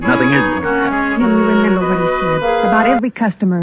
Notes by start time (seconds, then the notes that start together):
0.01 C#4 E4 G#4 C#5
0.30 B3 D#4
0.61 A#3 C#4 F#4
0.90 G#3 G#4
1.19 F#3 F#4 A#4
1.79 B3 B4 D#5
2.40 A#3 G#4 F5
2.73 G#3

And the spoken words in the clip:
Nothing is going to happen. Tim, you remember what he said about every customer.